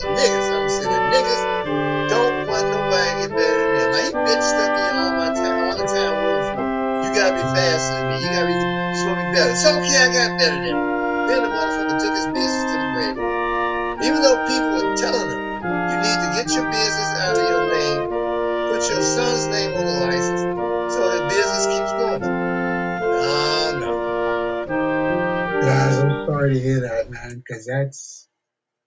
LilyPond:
<<
  \new Staff \with { instrumentName = "clarinet" } { \time 4/4 \tempo 4 = 73 d''1 | c''4 d''4 e''4 d''4 | e''2 a''2~ | a''4 f''4 g''4 a''4 |
ais''4 g''4 ais''4 f''4 | g''4 f''8 dis''8 d''4 c''4~ | c''4 d''4 e''4 f''4~ | f''4 d''4 c''4 ais'4 | }
  \new Staff \with { instrumentName = "oboe" } { \time 4/4 b'4 a'8 b'8 c''4 b'4 | a'4 g'4. a'8 b'4 | c''1~ | c''4 ais'2 c''4 |
d''4 ais'2 gis'4 | g'4 c''4 ais'2 | a'4 ais'2 a'4 | c''4 ais'4 g'2 | }
  \new Staff \with { instrumentName = "saxophone" } { \time 4/4 g'4 a'4 g'8 fis'8 g'4 | e'4 d'4 e'8 f'8 g'4~ | g'2 f'2~ | f'2 dis'2 |
f'4 dis'2 d'4 | dis'4 f'2 g'4 | f'2 g'4 c'4 | f'2 dis'4 d'4 | }
  \new Staff \with { instrumentName = "tuba" } { \time 4/4 g4 fis4 d4 g4 | a4 b4 c'4 g4 | c'4 c4 f2~ | f4 d'4 dis'4 c'4 |
ais4 dis'4 g4 f4 | dis4 a4 ais4 dis4 | f4 ais4 g4 f4 | a4 ais4 dis8 f8 g4 | }
>>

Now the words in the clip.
niggas. I'm saying that niggas don't want nobody to get better than them. Now he bitched at me all my time, all the time working for. You gotta be faster than me. You gotta be. You supposed to be better. So, okay. I got better than him. Then the motherfucker took his business to the grave. Even though people were telling him, you need to get your business out of your name, put your son's name on the license, so the business keeps going. No, no. Guys, I'm sorry to hear that, man, because that's